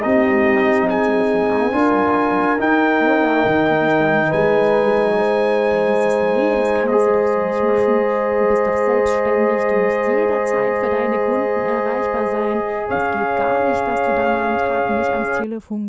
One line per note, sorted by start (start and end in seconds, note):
0.00 1.72 C4
0.00 1.71 D#4
0.00 0.87 G4
0.00 0.87 D#5
0.87 1.73 G#4
0.87 2.60 G#5
1.72 2.57 D4
1.72 2.57 F4
1.72 4.26 A#4
2.58 6.87 D#4
2.58 3.44 D#4
2.58 4.32 G5
3.45 4.31 D#3
4.26 12.89 G#3
4.26 5.12 B4
4.26 6.87 G#5
5.17 12.87 C5
6.87 15.44 G#4
6.87 12.87 D#5
12.87 15.44 C#4
12.87 15.44 C#5
12.87 15.44 F5